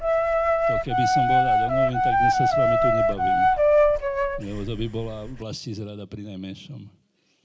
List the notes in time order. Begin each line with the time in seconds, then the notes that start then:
0.00 E5
0.87 F#5
1.68 E5
1.92 F#5
2.11 G5
2.32 F#5
2.51 E5
3.16 F#5
3.56 D5
4.00 C#5